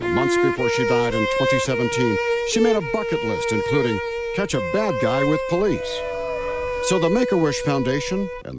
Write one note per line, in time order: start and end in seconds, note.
0.01 0.56 F4
0.56 1.10 A#4
1.10 1.66 C5
1.67 2.51 A#4
2.52 2.80 A4
2.80 4.48 A#4
4.51 5.63 C5
5.64 8.42 B4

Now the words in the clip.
the months before she died in 2017, she made a bucket list including catch a bad guy with police. So the Make a Wish Foundation and